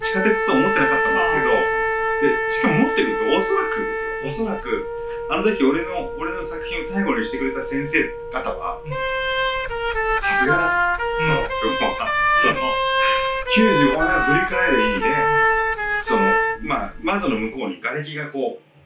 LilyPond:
\new Staff \with { instrumentName = "oboe" } { \time 4/4 \tempo 4 = 116 a'1~ | a'1~ | a'4 ais'2.~ | ais'1~ |
ais'4~ ais'16 c''4. ais'8 a'8 g'16~ | g'16 f'4 ais'4 c''4 d''8.~ | d''16 c''4.~ c''16 b'4 fis'4 | b'4 a'4. gis'8 a'4 | }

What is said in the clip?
地下鉄と思ってなかったんですけどでしかももっと言うとおそらくですよ。おそらくあの時俺の俺の作品を最後にしてくれた先生方はうん。さすがだと、うん。その 95年を振り返る意味でうん。そのまあ窓の向こうに瓦礫がこ